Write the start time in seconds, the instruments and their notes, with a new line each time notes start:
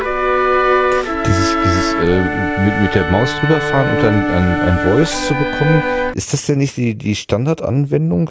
0.00 cello B3, viola F#4, trumpet B4, oboe D5
1.04 cello C#4, viola E4, trumpet A4, oboe E5
2.06 cello D4, viola D4, oboe F#5
3.11 cello D3
4.13 cello D4
5.09 cello B3, trumpet B4, oboe G5